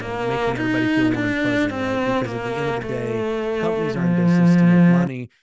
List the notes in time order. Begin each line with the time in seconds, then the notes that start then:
0.00 A#3
0.56 D#4
1.14 D4
1.69 C4
2.24 A#3
2.82 A3
3.95 F3